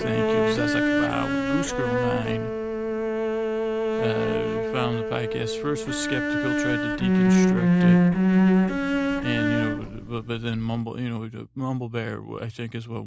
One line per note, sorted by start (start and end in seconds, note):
0.00 0.56 A3
0.56 1.10 D4
1.10 1.66 C#4
1.67 2.22 B3
2.22 5.86 A3
5.86 6.98 D4
6.99 7.55 F#3
7.56 8.12 F3
8.13 8.68 F#3
8.68 9.22 C#4
9.22 9.78 D4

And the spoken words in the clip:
Thank you. Zazakabao, Goose Girl 9. Uh, found the podcast first, was skeptical, tried to deconstruct it. And, you know, but, but then Mumble, you know, Mumble Bear, I think is what